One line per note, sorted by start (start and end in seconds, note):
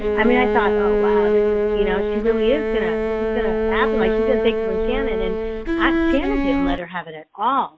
0.00 2.24 G#3
2.24 5.64 A3
5.67 6.21 E4
6.21 6.77 C#4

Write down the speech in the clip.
I mean, I thought, oh wow, this is, you know, she really is gonna, this is gonna happen. Like she's gonna take it from Shannon, and I, Shannon didn't let her have it at all.